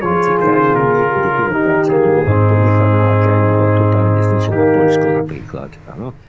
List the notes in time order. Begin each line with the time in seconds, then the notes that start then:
0.00 F3 F4 G#4 C#5
0.38 D#3 C5
0.75 C#3 A#4
1.11 G4
1.33 F4
1.47 D#3 D#4 G4
1.88 A#3 G#4
2.25 G#2 C4 D#4
4.50 D#3 A#3 G4